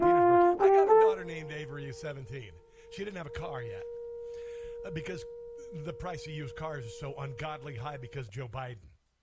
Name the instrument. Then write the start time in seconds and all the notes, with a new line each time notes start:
horn
0.00 F4
0.59 G4
0.87 A4
1.16 A#4